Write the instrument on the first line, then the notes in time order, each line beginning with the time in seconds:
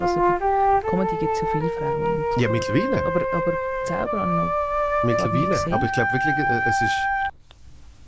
flute
0.00 F4
0.40 G4
0.83 A4
1.60 A#4
2.44 C5
4.05 D5
5.70 G5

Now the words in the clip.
Also bei Comedy gibt es ja viele Frauen. Und Ja, mittlerweile. aber, aber selber habe ich noch... mittlerweile. Aber ich glaube wirklich, äh, es ist...